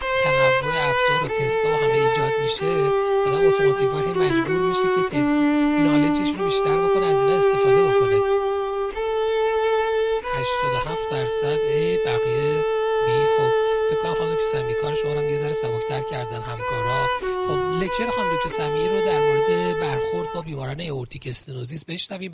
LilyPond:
\new Staff \with { instrumentName = "violin" } { \time 4/4 \tempo 4 = 94 c''4 b'4 a'2 | g'2~ g'8 fis'16 e'16 fis'4 | d'2 g'2~ | g'2 a'2 |
b'4 a'2.~ | a'1~ | a'2 b'4 fis'4 | b'4 a'2. | }